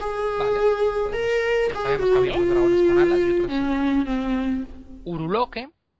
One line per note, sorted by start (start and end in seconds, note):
0.00 1.13 G#4
1.13 1.71 A#4
1.74 1.99 G#4
1.99 2.28 F#4
2.34 3.48 F4
3.48 4.05 C#4
4.05 4.63 C4